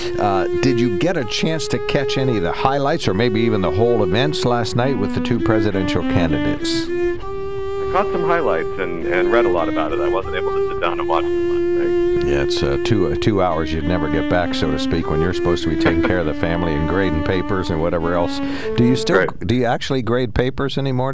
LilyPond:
\new Staff \with { instrumentName = "viola" } { \time 4/4 \tempo 4 = 100 f'2 gis'2~ | gis'4 fis'2. | b4 e'8 d'8 c'8 d'8 e'8 f'8 | g'2. f'4 |
dis'8 f'8 g'4 f'2~ | f'2~ f'8 dis'8 d'4 | c'4 g'8 f'8 e'4 d'4~ | d'2 cis'4 a4 | }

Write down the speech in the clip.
uh, did you get a chance to catch any of the highlights or maybe even the whole events last night with the two presidential candidates? I caught some highlights and, and read a lot about it. I wasn't able to sit down and watch them last night. Yeah, it's uh, two uh, two hours you'd never get back, so to speak, when you're supposed to be taking care of the family and grading papers and whatever else. Do you still Right. do you actually grade papers anymore?